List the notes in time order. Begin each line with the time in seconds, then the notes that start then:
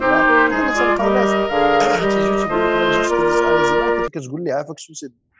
0.00 C4 D#4 G4 C5
0.27 A#3
0.50 G#3 G#4
0.74 F4 D5
0.97 G3 G4 A#4 D#5
1.49 D3 G#4 F5
1.98 G3 G4 D#5
2.48 A3 F4 C5
3.08 A#3 A#4 D5